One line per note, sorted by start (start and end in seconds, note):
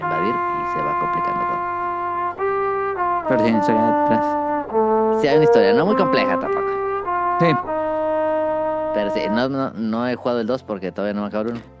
0.01 2.36 F4
2.38 2.96 G4
2.96 3.24 F4
3.24 3.51 D#4
3.51 4.68 D4
4.70 5.27 A3
5.27 5.86 A#3
5.87 6.44 C4
6.44 7.03 G4
7.04 7.63 F4
7.66 9.41 D#4